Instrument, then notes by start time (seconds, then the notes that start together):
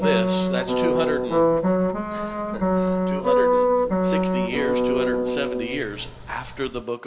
bassoon
0.00 F#3
0.65 B2
1.29 E3
1.62 F#3
1.93 G#3
2.59 F#3
3.22 B3
3.89 F#3
4.50 B2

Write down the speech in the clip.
this that's 200 and 260 years, 270 years after the book